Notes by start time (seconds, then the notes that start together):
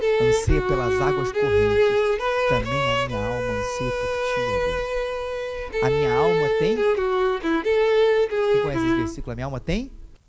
0.00 A4
0.49 F#4
1.33 G#4
2.19 B4
2.64 C#5
3.09 B4
5.72 A4
6.76 G#4
6.97 F#4
7.42 E4
7.64 A4
8.29 G#4
8.73 E4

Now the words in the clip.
anseia pelas águas correntes, também a minha alma anseia por ti, ó Deus. A minha alma tem Quem conhece esse versículo? A minha alma tem